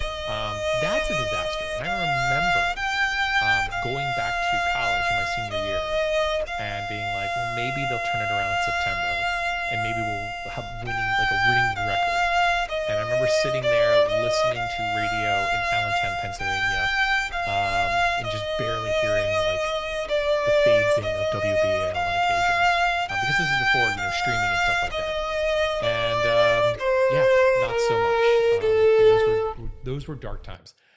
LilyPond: \new Staff \with { instrumentName = "violin" } { \time 4/4 \tempo 4 = 65 dis''2 f''4 g''4 | f''2 dis''4 f''4~ | f''2.~ f''8. g''16~ | g''8. f''4 dis''4 d''8 dis''8 f''16~ |
f''4.~ f''16 g''4 f''4 dis''16~ | dis''4.~ dis''16 d''4 dis''4 f''16~ | f''4 g''4 f''4 dis''4 | d''4 c''4 ais'4 a'4 | }